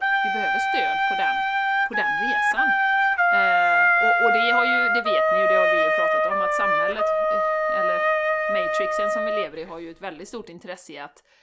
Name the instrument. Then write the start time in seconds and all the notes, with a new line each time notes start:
trumpet
0.00 G5
1.92 G#5
2.56 G5
3.17 F5
5.04 D#5
6.29 D5
6.97 D#5